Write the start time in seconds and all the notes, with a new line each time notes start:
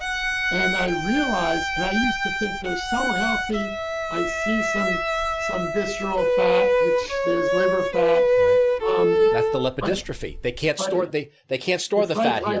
0.00 F#5
0.87 G5
2.64 F#5
3.53 E5
6.17 B4
7.08 C#5
7.92 B4
8.79 A4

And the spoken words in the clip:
And I realized, and I used to think they're so healthy. I see some some visceral fat, which there's liver fat. Right. Um, That's the lipodystrophy. But, they can't store they they can't store the like fat here.